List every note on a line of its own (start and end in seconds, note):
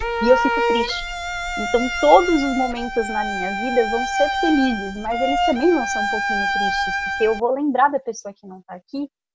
0.00 0.89 A#4
0.89 2.73 F5
2.76 5.06 G5
5.11 5.55 F5
5.55 7.39 G5